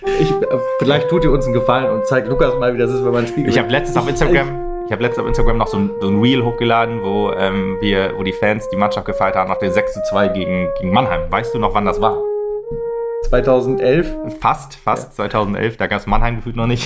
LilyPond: \new Staff \with { instrumentName = "horn" } { \time 4/4 \tempo 4 = 133 g'4 c''4 b'4 c''4~ | c''4 b'4 g'4 f'4~ | f'2. ais'4~ | ais'8 a'8 ais'2.~ |
ais'2. c''4 | cis''4 c''4 dis''4 cis''4 | c''4 ais'4 gis'2 | ais'4. gis'8 g'4 dis'4 | }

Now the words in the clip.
Ich, äh, vielleicht tut ihr uns einen Gefallen und zeigt Lukas mal, wie das ist, wenn man ein Spiel Ich habe letztens auf Instagram, ich habe letztens auf Instagram noch so ein, so ein Reel hochgeladen, wo ähm, wir, wo die Fans die Mannschaft gefeiert haben nach dem 6 zu 2 gegen, gegen Mannheim. Weißt du noch, wann das war? 2011? Fast, fast, ja. 2011, da gab es Mannheim gefühlt noch nicht.